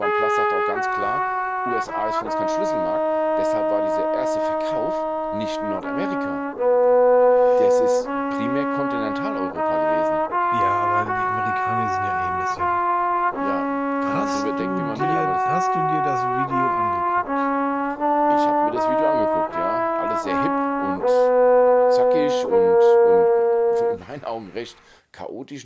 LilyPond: \new Staff \with { instrumentName = "trombone" } { \time 4/4 \tempo 4 = 80 gis'4 fis'4. e'8 dis'4~ | dis'2.~ dis'8. cis'16~ | cis'8. b2 cis'4~ cis'16~ | cis'8. dis'4 f'4 fis'4~ fis'16~ |
fis'8. f'4 cis'2~ cis'16 | fis'2 f'4 cis'4 | d'4 dis'4 e'4 cis'4 | b2 ais2 | }